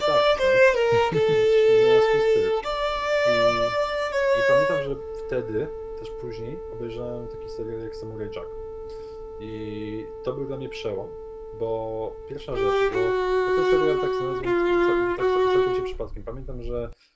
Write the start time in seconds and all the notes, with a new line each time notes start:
0.00 D5
0.38 C5
0.75 A#4
1.13 A4
2.63 D5
4.11 C#5
4.86 A4
12.55 G4
12.93 F#4
14.43 F4
15.18 F#4